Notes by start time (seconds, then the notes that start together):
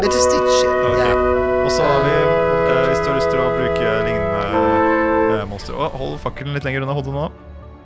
0.00 B3 F#4 B4 D#5
0.93 B2
1.34 E5
1.81 E3 G#4
4.48 A3 E4 A4 C5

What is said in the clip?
Bestitchery, Okay. ja. Og så har vi, Eh, hvis du har lyst til å bruke lignende eh, monster oh, hold fakkelen litt lenger unna hodet nå.